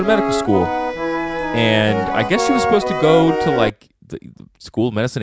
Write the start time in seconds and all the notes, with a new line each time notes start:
0.00 C#4 G#4 E5
0.44 D#4 B4 F#5
0.50 B3
0.94 E3 E4 G#5
1.37 D#4
1.84 F#3 C#4 A#4 F#5
2.10 G#3 B4
2.31 A#3 F#4 C#5 F5
2.80 B3 B4 D#5
3.01 C#4 F5
3.23 D#4 A#4 F#5
3.48 C#4 F4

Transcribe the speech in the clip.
to medical school and i guess she was supposed to go to like the the school of medicine